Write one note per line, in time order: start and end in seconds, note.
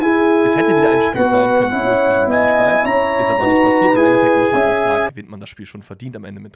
0.00 1.13 E4
0.00 1.15 E4
0.00 0.56 G#4
0.00 1.14 G#5
0.56 1.12 A4
1.13 1.72 B3
1.13 1.70 F#4
1.13 1.70 B4
1.13 2.28 F#5
1.70 2.26 C#4
1.70 3.40 E4
1.70 2.29 C#5
2.26 2.83 B3
2.26 2.83 D#5
2.26 2.85 G#5
2.83 3.41 C#4
2.83 3.40 C#5
2.83 3.96 A#5
3.40 3.95 D#4
3.40 3.95 F#4
3.40 4.53 B4
3.95 4.52 E4
3.95 5.08 G#4
3.95 5.09 G#5
4.53 5.09 C#4
4.53 5.09 E5